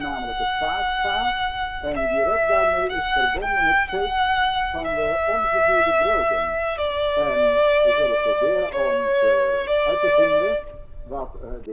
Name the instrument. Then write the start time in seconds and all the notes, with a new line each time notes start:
violin
0.00 F#5
1.95 E5
2.89 F#5
3.41 G5
3.88 F#5
4.84 E5
6.77 D5
8.71 C#5
9.67 D5